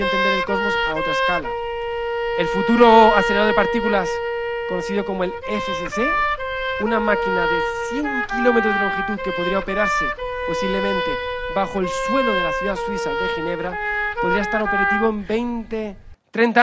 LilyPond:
\new Staff \with { instrumentName = "oboe" } { \time 4/4 \tempo 4 = 127 c''4 ais'4 c''4 ais'4~ | ais'1~ | ais'2.~ ais'8 c''8~ | c''8 d''4 c''4 ais'4.~ |
ais'4 gis'8 g'2 c''8~ | c''8 d''4 b'2~ b'8~ | b'4 c''2 ais'4~ | ais'4 gis'4 ais'8 gis'8 g'4 | }